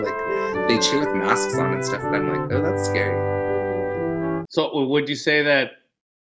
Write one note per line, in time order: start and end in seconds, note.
0.00 0.25 A3
0.00 0.51 E4
0.00 1.00 A4
0.00 0.54 C5
0.27 0.51 G3
0.54 0.99 F#3
0.54 1.50 D4
0.54 0.77 D5
0.77 1.01 C5
0.99 1.48 G3
0.99 1.99 G4
0.99 1.53 B4
1.50 2.01 C3
1.50 1.99 E4
1.50 1.74 A4
1.74 1.86 B4
1.86 1.97 C5
1.97 2.49 D3
1.97 2.25 D4
1.97 2.48 F#4
1.97 2.46 A4
2.26 2.50 C4
2.48 3.47 G2
2.48 4.19 B3
2.48 3.95 D4
2.48 4.45 G4
3.48 3.68 G3
3.68 3.93 F#3
3.94 4.43 E3
3.94 4.44 E4
4.19 4.44 C#4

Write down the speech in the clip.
Like they mhm. cheer with masks on and stuff, but I'm like, oh, that's scary. So would you say that?